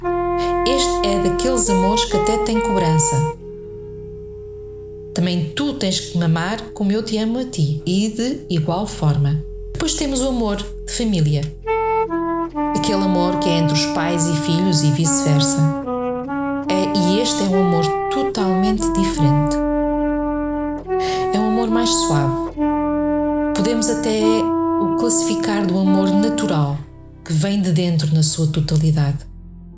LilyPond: \new Staff \with { instrumentName = "saxophone" } { \time 4/4 \tempo 4 = 72 f'2 ais'8 gis'8 ais'4 | gis'1~ | gis'1~ | gis'2 a'8 e'8 d'4~ |
d'2 cis'4 b8 cis'8 | d'4 g'4 fis'8 e'8 d'4~ | d'4 fis'4 e'4 d'4~ | d'4 e'2 d'4 | }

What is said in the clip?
Este é daqueles amores que até tem cobrança. Também tu tens que me amar como eu te amo a ti e de igual forma. Depois temos o amor de família. Aquele amor que é entre os pais e filhos e vice-versa. É, e este é um amor totalmente diferente. É um amor mais suave. Podemos até o classificar do amor natural, que vem de dentro na sua totalidade.